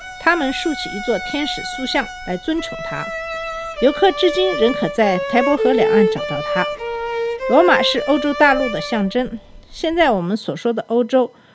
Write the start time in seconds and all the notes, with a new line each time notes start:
0.00 F#5
2.57 E5
3.76 D5
5.00 C#5
5.56 A4
6.16 D5
6.78 A#4
7.38 C5
7.96 D5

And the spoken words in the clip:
他们竖起一座天使塑像来尊崇他。游客至今仍可在台伯河两岸找到它。罗马是欧洲大陆的象征。现在我们所说的欧洲，